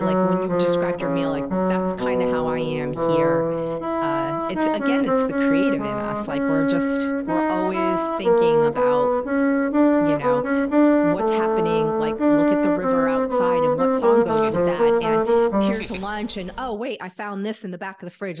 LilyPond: \new Staff \with { instrumentName = "bassoon" } { \time 4/4 \tempo 4 = 122 fis4 f4 cis4 fis4 | b,2 e4.~ e16 e'16~ | e'4~ e'16 dis'8 cis'8 c'8 cis'4 gis16~ | gis8. cis'2 dis'4 e'16~ |
e'8. ais4 b4 cis'4 d'16~ | d'8. b8 cis'8 d'4 a4~ a16~ | a8. d'4~ d'16 c'4 b4 | c'8 ais8 a8 f8 ais8 a8 ais8 g8 | }